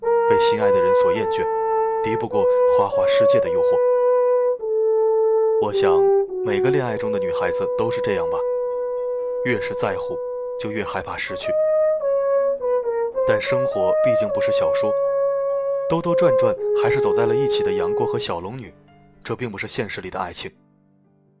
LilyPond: \new Staff \with { instrumentName = "horn" } { \time 4/4 \tempo 4 = 105 ais'4 b'4 a'2 | b'4 cis''4 b'2 | a'2 g'4 fis'4 | b'1~ |
b'2.~ b'8. cis''16 | dis''4 cis''4 b'8 ais'8 c''8 cis''8 | dis''4 cis''2. | c''4 gis'2. | }